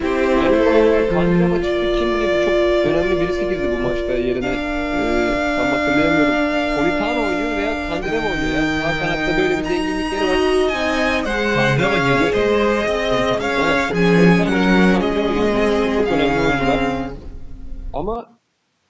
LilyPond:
<<
  \new Staff \with { instrumentName = "violin" } { \time 4/4 \tempo 4 = 112 c''2. d''4~ | d''1~ | d''16 f''2.~ f''8.~ | f''2. g''4~ |
g''2 ais''2 | gis''4 fis''4 f''4 dis''4~ | dis''4 f''4 gis''4 fis''4 | dis''2 f''2 | }
  \new Staff \with { instrumentName = "violin" } { \time 4/4 g'4 a'2 ais'4~ | ais'1~ | ais'1~ | ais'1~ |
ais'2. dis''4~ | dis''4 c''4 cis''4 c''4 | dis''4 cis''4 gis'4 ais'4 | gis'1 | }
  \new Staff \with { instrumentName = "viola" } { \time 4/4 e'2 f'2~ | f'1~ | f'16 d'2.~ d'8.~ | d'2. dis'4~ |
dis'2. fis'4 | dis'4 gis'2.~ | gis'2 cis'2~ | cis'4 c'4 cis'4 c'4 | }
  \new Staff \with { instrumentName = "cello" } { \time 4/4 c'4 a4 f4 ais4~ | ais1~ | ais1~ | ais2. dis4~ |
dis2 dis'2 | c'4 gis4 cis'4 gis4 | c'4 cis'4 f4 fis4 | gis2 cis2 | }
>>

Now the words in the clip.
Nainggolan var. Kandireva çıktı. Kim girdi? Çok önemli birisi girdi bu maçta yerine. Ee, tam hatırlayamıyorum. Politano oynuyor veya Kandireva oynuyor. Yani sağ kanatta böyle bir zenginlikleri var. Kandreva girdi Ne? şeyin yerine. Politano'ya. Yani Po- Politano çıkmış, Kandireva girmiş. Aynen. Yani ikisi çok önemli oyuncular. Ama